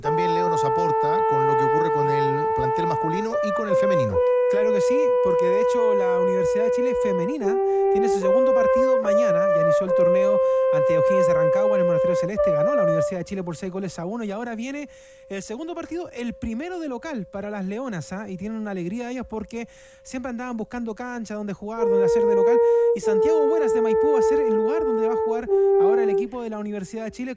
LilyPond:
\new Staff \with { instrumentName = "horn" } { \time 4/4 \tempo 4 = 73 a'1 | d''8 c''8 b'2.~ | b'4 g'4 c''4 d''4 | c''2. d''4 |
c''1~ | c''1~ | c''2~ c''8 ais'4. | a'2. g'4 | }